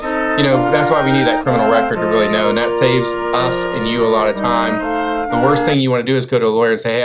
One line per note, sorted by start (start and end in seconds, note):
0.00 0.47 C4
0.00 0.49 D#4
0.00 0.49 A4
0.00 0.48 D#5
0.47 0.95 D4
0.47 0.96 F4
0.47 1.45 A#4
0.47 0.94 F5
0.94 1.43 D#4
0.94 1.44 D#4
0.94 1.42 G5
1.43 1.92 A3
1.43 1.91 C4
1.43 1.93 C5
1.43 1.92 F5
1.93 2.41 F3
1.93 4.33 F4
1.93 2.41 A4
1.93 2.42 D#5
2.42 3.38 A#3
2.42 4.78 A#4
2.42 4.34 D5
3.39 3.83 F3
3.83 4.31 G#3
4.34 4.80 G3
4.34 5.25 D#4
4.34 4.82 D#5
4.78 5.28 A3
4.78 5.26 C5
4.78 5.74 F5
5.25 5.74 A#3
5.25 5.73 D4
5.25 5.53 A#4
5.53 5.74 G#4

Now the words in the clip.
you know, that's why we need that criminal record to really know. And that saves us and you a lot of time. The worst thing you want to do is go to a lawyer and say, hey,